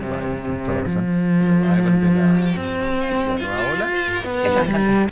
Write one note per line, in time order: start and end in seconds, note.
0.00 0.85 C3
0.85 2.54 F3
2.56 3.40 C4
3.40 4.23 F4
4.23 4.66 B3
4.66 5.08 G3